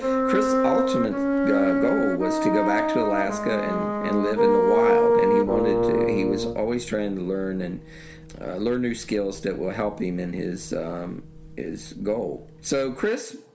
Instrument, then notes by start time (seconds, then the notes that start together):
bassoon
0.00 C4
1.10 C#4
2.19 D#4
3.27 G#3
4.35 A#3
5.46 A#2
6.52 D#3